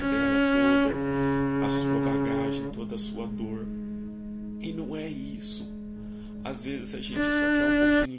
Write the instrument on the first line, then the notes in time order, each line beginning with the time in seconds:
cello
0.00 C#4
0.92 C#3
2.70 G#3
7.15 D4